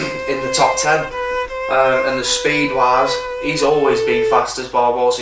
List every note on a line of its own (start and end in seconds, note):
0.00 1.10 C5
1.10 1.47 B4
1.48 2.22 C5
2.23 3.70 B4
3.70 4.44 A4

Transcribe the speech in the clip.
in the top 10. Um, and the speed wise, he's always been fast as Barboza.